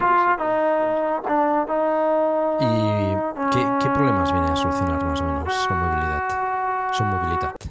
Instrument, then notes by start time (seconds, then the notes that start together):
trombone
0.00 F4
0.38 D#4
1.27 D4
1.67 D#4
3.35 C#4
5.45 F#4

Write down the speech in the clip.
en esa transición. ¿Y qué problemas viene a solucionar más o menos su movilidad? Son movilidad.